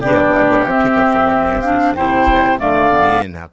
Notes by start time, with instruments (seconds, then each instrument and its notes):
0.00 bassoon B3, clarinet D4, oboe G4, flute D5
0.67 bassoon C4, clarinet C4, flute E5
1.60 clarinet D4, flute F5
1.94 bassoon C3, clarinet E4, oboe C5, flute G5
2.57 bassoon D3, clarinet A3, oboe D5, flute F5
2.90 clarinet B3